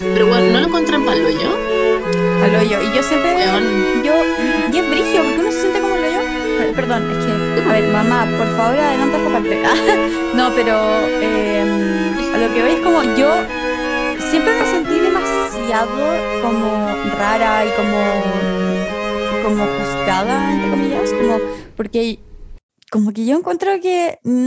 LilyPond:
<<
  \new Staff \with { instrumentName = "violin" } { \time 4/4 \tempo 4 = 89 cis''4 b'4 cis''4 b'4 | e''4 fis''4 gis''4 fis''8 gis''16 a''16 | fis''2 e''2~ | e''2 cis''4 fis''4~ |
fis''4 gis''2 fis''4 | gis''4 fis''4 e''4 dis''4~ | dis''4 f''2 dis''4~ | dis''4 f''4 ais'4 b'4 | }
  \new Staff \with { instrumentName = "violin" } { \time 4/4 a'4 b'4. a'8 gis'4 | cis''4 b'2 cis''4 | b'4. a'8 gis'2~ | gis'4 b'4 a'4 cis''4 |
b'2 cis''2 | b'8 cis''8 dis''8 ais'8 gis'8 ais'8 c''4~ | c''4 cis''2. | c''4 cis''4 ais'4 gis'4 | }
  \new Staff \with { instrumentName = "viola" } { \time 4/4 fis'4 e'4. fis'8 gis'4~ | gis'4 fis'4 e'8 dis'8 e'4~ | e'4 dis'4 b2~ | b4 e'2. |
dis'4 e'2. | dis'2 f'8 g'8 gis'4~ | gis'2 ais'2 | gis'2 dis'2 | }
  \new Staff \with { instrumentName = "cello" } { \time 4/4 fis4 gis4 a4 f4 | cis'4 dis'4 e'4 a4 | b2 e2~ | e4 gis4 a4 ais4 |
b4 e'8 dis'8 cis'8 b8 a4 | b4 c'4 cis'4 gis4~ | gis4 cis'8 c'8 ais8 gis8 fis4 | gis4 cis4 g4 gis4 | }
>>